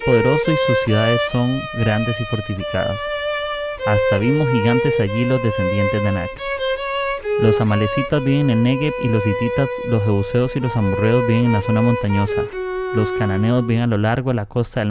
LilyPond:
\new Staff \with { instrumentName = "violin" } { \time 4/4 \tempo 4 = 139 ais'4 c''4 d''4 dis''4~ | dis''2 d''2~ | d''8. c''4 ais'2 c''16~ | c''2~ c''8. cis''8 c''8 cis''16~ |
cis''8. gis'4 cis''4 b'4~ b'16~ | b'1~ | b'8 ais'8 b'4. ais'8 b'4 | ais'8 gis'8 fis'2. | }